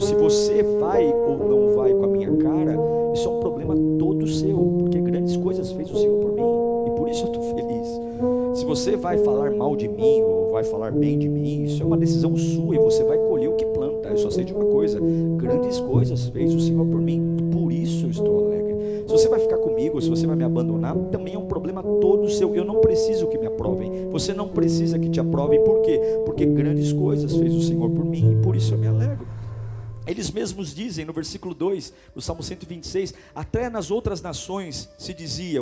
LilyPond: \new Staff \with { instrumentName = "tuba" } { \time 4/4 \tempo 4 = 66 gis4 ais8 gis8 g8 dis8 ais4 | dis4 f4 fis8 gis8 ais4~ | ais4 b4 gis4 a4 | d4 e4 a4. gis16 fis16 |
gis8 e8 b8 b,8 e2 | gis4 a4 e4 fis4 | gis4 a4 fis4 e4 | a4 d4 e4 a,4 | }